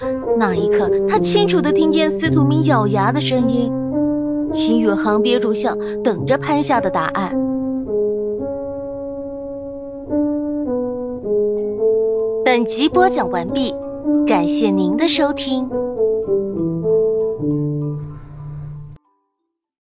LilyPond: \new Staff \with { instrumentName = "tuba" } { \time 4/4 \tempo 4 = 107 c'8 ais8 gis8 g8 f4 g4 | c2 c'4 d'4 | dis'4 gis2 cis4 | cis'4 c'4 gis4 cis'4~ |
cis'2 d'4 b4 | gis4 a2 b4 | cis'4 d'2 cis'4 | b8 a8 g8 e8 a4 d4 | }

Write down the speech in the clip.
那一刻他清楚的听见司徒明咬牙的声音。秦宇航憋住笑，等着潘夏的答案。本集播讲完毕，感谢您的收听。